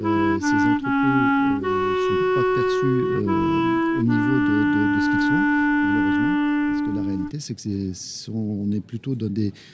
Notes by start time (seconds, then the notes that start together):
0.00 E4
0.39 D4
0.80 C#4
1.60 F#4
3.24 E4
4.05 D4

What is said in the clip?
ces entrepôts ne sont pas perçus au niveau de, ce qu'ils sont, malheureusement, parce que la réalité, c'est que on est plutôt dans des